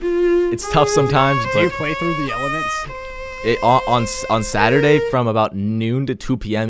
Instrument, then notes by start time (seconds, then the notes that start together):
viola
0.02 F4
0.62 G#4
1.15 C#5
1.44 C5
1.70 C#5
2.28 D#5
2.88 C5
4.57 A#4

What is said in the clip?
it's tough sometimes. Do you play through the elements? it, on, on on Saturday from about noon to two p.m.